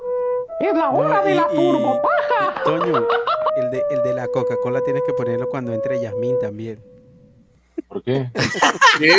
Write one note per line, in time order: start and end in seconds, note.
0.00 0.47 B4
0.48 0.95 E5
0.95 2.58 D5
2.58 2.80 C5
2.80 3.27 A#4
3.29 3.74 D#5
3.74 4.19 D5
4.19 5.59 B4
5.62 6.08 C#5
6.09 6.55 B4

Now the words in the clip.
Es la hora No, de la y- turbopaja. Toño, el de, el de la Coca-Cola tienes que ponerlo cuando entre Yasmín también. ¿Por qué?